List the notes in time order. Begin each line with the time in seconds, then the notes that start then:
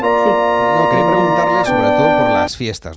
0.00 A#3 F4 D5 A#5
1.65 B3 D4 G5